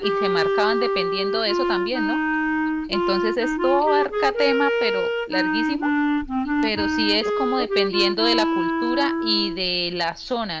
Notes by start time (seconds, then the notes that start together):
0.00 G4
1.45 F4
1.90 D#4
2.89 F4
3.37 D#4
3.57 F4
3.83 G4
4.09 G#4
4.34 A#4
5.28 D#4
5.77 D4
6.25 C4
6.45 D4
6.73 D#4
7.18 G#4
7.68 G4
7.91 F4
8.15 E4